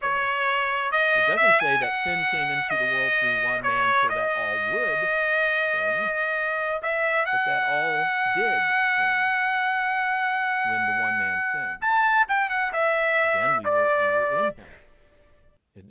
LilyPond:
\new Staff \with { instrumentName = "trumpet" } { \time 4/4 \tempo 4 = 132 cis''2 dis''4 e''8 gis''8 | fis''2 dis''2 | cis''4 dis''2.~ | dis''2. e''4 |
fis''1~ | fis''1~ | fis''2 a''4 g''8 fis''8 | e''2 d''2 | }